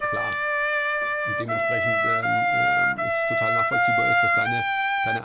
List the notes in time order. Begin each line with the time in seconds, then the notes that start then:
0.00 D5
1.47 E5
2.22 F5
2.97 E5
3.71 F5
4.45 G5